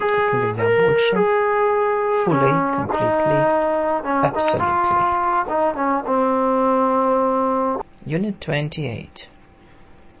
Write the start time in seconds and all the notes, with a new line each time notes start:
0.00 G#4
0.58 A#4
1.15 G#4
2.29 C#4
2.92 D#4
4.03 C#4
4.35 D#4
4.59 F4
5.49 D#4
5.75 C#4
6.06 C4